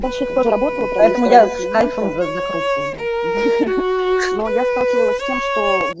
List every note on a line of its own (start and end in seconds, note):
0.02 2.20 B4
2.20 2.95 C#5
2.98 3.66 A#4
3.66 4.40 F#4
4.45 5.19 B4
5.19 5.93 C#5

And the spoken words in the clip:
больших тоже работала. Поэтому я с кайфом за, за крупные, да. Но я сталкивалась с тем, что в